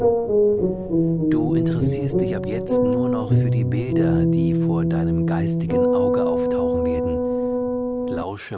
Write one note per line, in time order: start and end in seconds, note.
0.00 0.27 A#3
0.27 0.57 G#3
0.60 0.89 F#3
0.89 1.18 E3
1.18 1.47 D#3
1.47 1.77 E3
1.79 2.09 C#3
2.12 2.68 F#3
2.68 3.28 B3
3.29 3.89 B2
3.89 5.69 E3
5.69 8.22 B3